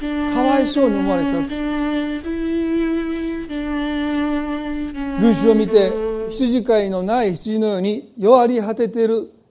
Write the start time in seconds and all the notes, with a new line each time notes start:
0.00 D4
0.75 C#4
1.49 D4
2.24 E4
3.48 D4
4.94 C#4
5.66 A3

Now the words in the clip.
かわいそうに思われた群衆を見て羊飼いのない羊のように弱り果てている